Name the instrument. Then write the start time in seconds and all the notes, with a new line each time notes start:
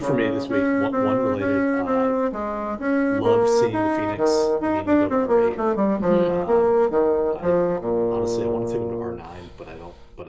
bassoon
0.00 C#3
0.48 C#4
0.91 C4
1.39 C#4
1.85 C4
2.32 G#3
2.79 C#4
3.23 A#3
3.72 D#4
4.16 D#3
4.60 D#4
4.86 D4
5.09 C4
5.27 A#3
5.57 A3
5.75 G3
6.01 F3
6.46 A#3
6.90 D#3
7.41 F3
7.80 A#2